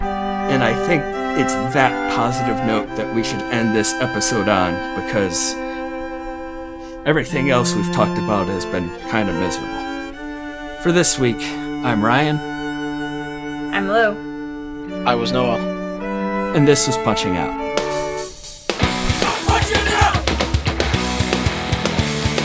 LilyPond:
<<
  \new Staff \with { instrumentName = "violin" } { \time 4/4 \tempo 4 = 105 d''2 e''4 f''4 | e''8 f''8 g''2.~ | g''1~ | g''8. a''2. g''16~ |
g''4.~ g''16 fis''2~ fis''16~ | fis''1~ | fis''2 d''2 | e''2~ e''8. d''4~ d''16 | }
  \new Staff \with { instrumentName = "flute" } { \time 4/4 g'1~ | g'4 c''2.~ | c''1~ | c''1~ |
c''16 ais'8 a'2.~ a'16~ | a'1~ | a'1 | b'4 a'2. | }
  \new Staff \with { instrumentName = "clarinet" } { \time 4/4 b2 c'4 d'4 | c'8 d'8 e'2.~ | e'1~ | e'8. f'2. e'16~ |
e'4.~ e'16 d'2~ d'16~ | d'1~ | d'1~ | d'2 cis'4 fis'4 | }
  \new Staff \with { instrumentName = "cello" } { \time 4/4 g2 c'4 b4 | c'4 c4 c'2~ | c'1~ | c'8. f2 a8. ais16 c'16~ |
c'8. cis'4 d'2 d16~ | d1~ | d2 fis2 | g4 a2 d4 | }
>>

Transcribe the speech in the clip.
And I think it's that positive note that we should end this episode on because everything else we've talked about has been kind of miserable. For this week, I'm Ryan. I'm Lou. I was Noah. And this was Punching Out.